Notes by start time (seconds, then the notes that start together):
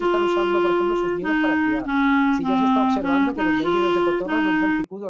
0.00 F4
1.21 D#4
1.85 C#4
2.41 C4
3.01 C#4
3.35 D#4
3.62 F4
4.25 D#4